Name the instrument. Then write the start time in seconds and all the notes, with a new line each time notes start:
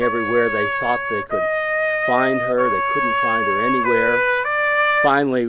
trumpet
0.00 C#5
1.30 D#5
2.57 C#5
3.84 B4
4.44 D5